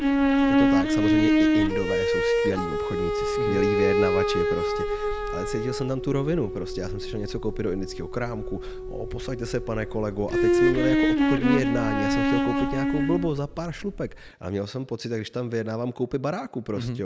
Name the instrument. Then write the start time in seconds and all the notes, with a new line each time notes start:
viola
0.00 C#4
0.84 D#4
1.69 A#4
2.55 G#4
5.90 F#4
10.32 F4
10.76 D#4
11.17 C#4
11.42 B3
11.61 C#4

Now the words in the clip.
Je to tak, samozřejmě i Indové jsou skvělí obchodníci, skvělí mm. vyjednavači prostě. Ale cítil jsem tam tu rovinu prostě. Já jsem si šel něco koupit do indického krámku. O, posaďte se, pane kolego. A teď jsme měli jako obchodní jednání. Já jsem chtěl koupit nějakou blbo za pár šlupek. Ale měl jsem pocit, že když tam vyjednávám koupit baráku prostě.